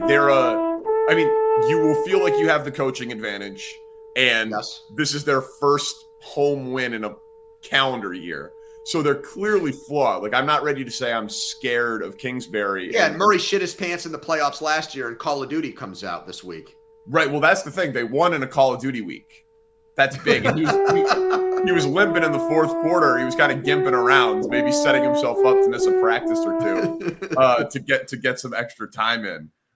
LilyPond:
\new Staff \with { instrumentName = "horn" } { \time 4/4 \tempo 4 = 71 e'4 a'4. gis'8 a'4~ | a'1~ | a'1~ | a'1~ |
a'1~ | a'1~ | a'8 g'8 fis'4 e'2 | fis'4 d'4 g'8 fis'8 e'4 | }